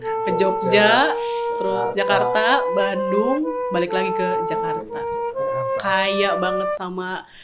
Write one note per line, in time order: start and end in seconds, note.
0.00 0.97 A4
0.98 1.94 A#4
1.94 2.91 B4
2.91 3.40 C5
3.40 3.85 B4
3.85 4.82 A4
4.88 5.33 A#4
5.33 5.81 C5
5.82 6.77 D5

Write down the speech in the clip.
ke Jogja, terus Jakarta. Jakarta, Bandung, balik lagi ke Jakarta. Kaya banget sama